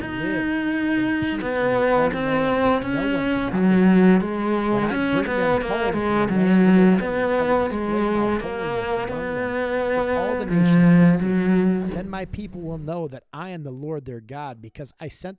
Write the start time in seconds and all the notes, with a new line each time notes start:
0.00 D#4
1.41 B3
2.13 C4
2.82 C#4
3.52 F#3
4.21 G#3
4.90 C#4
5.26 B3
5.61 A#3
5.93 G#3
6.29 F#3
7.00 B3
7.70 G#3
8.39 A#3
9.08 B3
10.49 F3
11.19 F#3